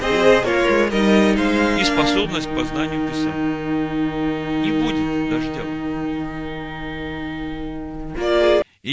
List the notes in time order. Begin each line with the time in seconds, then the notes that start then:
0.00 C4 G#4 C5 D#5
0.43 A#3 F4 A#4 C#5
0.69 G#3
0.89 G3 D#4 A#4 D#5
1.36 G#3 C5 F5
1.80 A#3 D4 A#4
2.23 D#3 D#4 G5
8.16 A#3 F4 D5
8.40 G#4